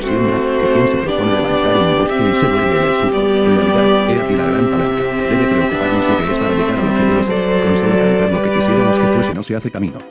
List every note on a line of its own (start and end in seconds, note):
0.00 1.03 A3
0.00 1.05 C4
0.00 1.05 F#4
0.06 1.08 C5
1.04 2.08 B3
1.04 2.10 D4
1.04 6.23 G4
1.04 2.08 D5
2.08 3.12 C4
2.08 3.12 E5
3.12 4.15 G3
3.12 4.15 B3
3.12 4.15 D5
4.15 5.19 C3
4.15 5.70 C4
4.15 7.26 E5
5.20 5.71 C4
5.70 6.22 B3
5.70 6.22 D4
6.22 6.74 A3
6.22 7.27 C4
6.22 8.30 C5
6.78 7.25 G3
7.25 8.28 F#3
7.25 8.30 A4
7.25 9.33 D5
8.30 9.33 G3
8.30 9.33 G4
8.30 9.33 B4